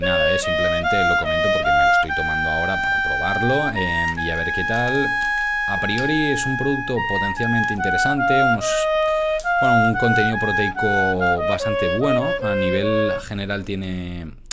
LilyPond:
\new Staff \with { instrumentName = "clarinet" } { \time 4/4 \tempo 4 = 145 cis''4 dis''4 f''4 dis''4 | f''4 g''2.~ | g''4 ais''4 gis''2~ | gis''1~ |
gis''8. ais''4 gis''4 fis''4 f''16~ | f''8. dis''2 f''4~ f''16 | fis''4 gis''4 fis''4 f''8 dis''8 | cis''4 dis''8 cis''8 c''4 cis''4 | }